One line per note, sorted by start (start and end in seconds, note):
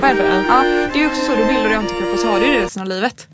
0.00 0.45 D#4
0.00 0.43 G4
0.00 0.87 A#4
0.00 0.90 G5
0.43 0.90 D4
0.43 0.88 F4
0.87 1.79 C4
0.87 1.79 D#4
0.87 1.77 C5
0.87 1.79 A5
1.79 2.69 A#3
1.79 2.69 F4
1.79 2.69 D5
1.79 2.69 A#5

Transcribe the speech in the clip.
Vattenkoppor, ja. ja. Det är också så, du bildar du antikroppar så har du det resten av livet.